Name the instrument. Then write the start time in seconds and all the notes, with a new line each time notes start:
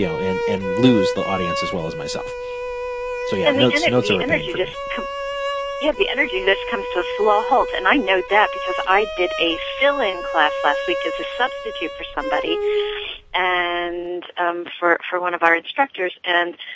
violin
0.00 A#4
0.60 B4
1.16 C#5
1.78 B4
4.72 C#5
5.93 B4
8.28 C#5
8.91 D#5
9.49 C#5
12.19 C5
12.45 G#4